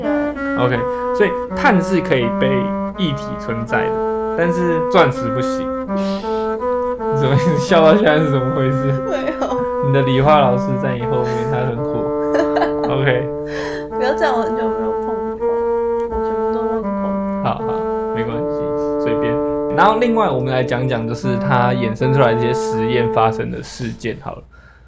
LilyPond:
\new Staff \with { instrumentName = "bassoon" } { \time 4/4 \tempo 4 = 82 d'8 cis'8 b4 fis4 g4 | gis4 a4 b4 c'4 | g8 a8 b8 a8 b8 g8 c'4~ | c'4 b4 g4 a4 |
d2. a4~ | a4 ais4 a4 g4 | a4 d2.~ | d4 g4 a2 | }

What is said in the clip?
来了。OK，所以碳是可以被液体存在的，但是钻石不行。你怎么笑到现在是怎么回事？没有，你的理化老师在你后面，他很火。OK，不要这样，我很久没有碰理化，我全部都忘光。好好，没关系，随便。然后另外我们来讲讲，就是它衍生出来这些实验发生的事件好了。